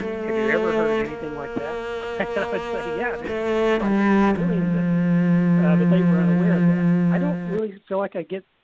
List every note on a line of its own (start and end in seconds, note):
0.00 1.05 A3
1.05 3.23 A#3
3.27 3.80 A3
3.80 4.34 G3
4.36 7.59 F3